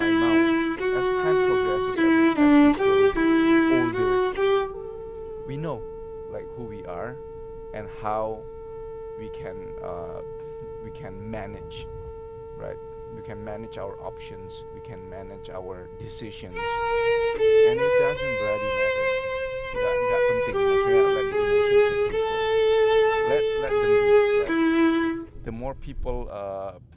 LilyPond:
\new Staff \with { instrumentName = "violin" } { \time 4/4 \tempo 4 = 76 e'4 fis'4. e'8 d'8 g'8 | e'4 fis'8 g'8 a'2~ | a'1~ | a'1~ |
a'1~ | a'4 ais'4 a'8 b'8 c''4~ | c''4 b'4 g'4 gis'4 | a'2 gis'4 e'4 | }